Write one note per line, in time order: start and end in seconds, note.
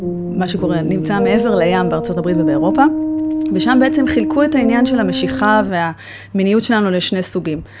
0.00 0.57 F3
0.58 1.14 D#3
1.15 2.26 A#3
2.26 4.52 D#4
4.54 5.67 C4